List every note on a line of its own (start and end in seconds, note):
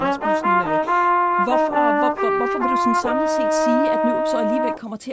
0.00 0.18 C#4
0.22 0.43 D#4
0.43 0.64 F4
0.66 0.87 D#4
0.87 1.49 F4
1.49 1.71 D#4
1.73 2.16 D4
2.17 2.60 G4
2.60 3.04 F4
3.06 4.77 D#4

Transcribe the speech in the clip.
Rasmussen. Hvorfor, hvorfor, hvorfor vil du sådan samlet set sige, at Nyrup så alligevel kommer til